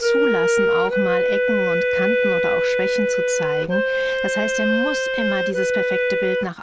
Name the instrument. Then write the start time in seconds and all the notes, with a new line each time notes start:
clarinet
0.00 A#4
0.90 B4
3.68 C5
5.53 B4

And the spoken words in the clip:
zulassen, auch mal Ecken und Kanten oder auch Schwächen zu zeigen. Das heißt, er muss immer dieses perfekte Bild nach